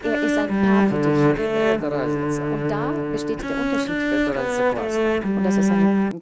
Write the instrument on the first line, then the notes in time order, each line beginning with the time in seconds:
cello
0.03 D4
0.49 G3
0.90 D3
1.37 A3
1.79 D3
3.42 C#4
3.87 D4
4.35 B3
4.76 A3
5.23 G3